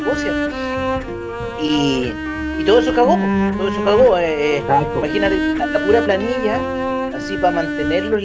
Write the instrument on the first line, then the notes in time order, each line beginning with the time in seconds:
cello
0.00 D4
0.50 C4
1.02 A#3
2.04 D#4
3.04 G3
3.53 G#3
4.08 A#3
5.06 D#4
5.59 D4
6.12 C4
7.11 D4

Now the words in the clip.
Rusia. Y, y todo eso cagó, todo eso cagó. Eh, eh imagínate, la, la, pura planilla, así para mantenerlos,